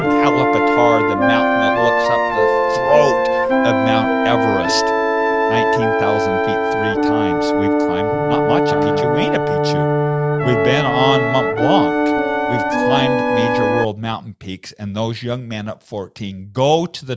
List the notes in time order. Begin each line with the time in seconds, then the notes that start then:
0.00 D4 F4 A4 F5
1.17 C4 D5 G5
1.75 A#3 A5
2.04 A#5
2.31 A3 C5 A5
2.91 A#3
3.49 C4 E4 G5
4.06 A#4
4.62 C#4 A4 A5
5.80 G5
6.93 D4 F#5
8.12 D3
10.39 A3 C#4 E5
11.56 D4 F#5
12.15 C#4
12.71 B3 B4 G#5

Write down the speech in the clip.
on Kalapatar, the mountain that looks up the throat of Mount Everest, 19,000 feet three times. We've climbed not Machu Wow. Picchu, Huayna Picchu. We've been on Mont Blanc. We've climbed major world mountain peaks, and those young men at 14 go to the